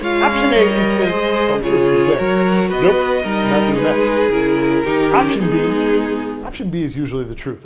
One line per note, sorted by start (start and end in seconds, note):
0.00 0.54 G#3
0.00 0.29 F4
0.00 1.05 C#5
0.00 0.54 F5
0.31 0.56 C#4
0.54 1.08 G3
0.54 1.08 A#4
0.54 1.62 D#5
1.05 1.59 G#3
1.05 1.61 G#4
1.05 1.59 C5
1.59 2.12 C#3
1.59 2.15 F4
1.59 2.16 G#4
1.59 2.70 C#5
2.15 2.70 F#3
2.15 3.22 F#4
2.15 2.68 A#4
2.68 3.24 B3
2.68 3.22 B4
2.68 3.77 D#5
3.22 3.75 G3
3.22 4.31 D#4
3.22 3.74 A#4
3.74 4.29 G#3
3.74 4.81 G#4
3.74 4.30 B4
4.30 4.84 C#3
4.30 4.85 E4
4.30 5.37 A#4
4.83 5.39 D#3
4.83 5.11 D#4
4.83 5.37 G4
5.11 5.37 C#4
5.37 6.46 G#3
5.37 6.44 B3
5.37 6.47 D#4
5.37 6.46 G#4